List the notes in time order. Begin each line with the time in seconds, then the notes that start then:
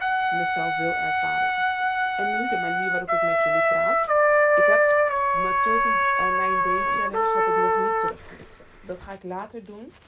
0.00 F#5
3.07 E5
4.07 D5
5.09 C#5
7.13 A4